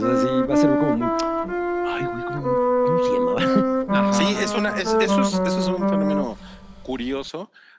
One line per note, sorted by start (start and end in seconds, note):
0.00 0.48 C4
0.48 0.96 D4
1.00 1.47 E4
1.47 2.42 F4
2.42 3.37 B3
3.37 3.85 C4
3.87 4.33 G3
4.33 4.81 G#3
4.84 5.06 A3
5.06 5.30 G3
5.31 5.78 F#3
5.78 6.26 G3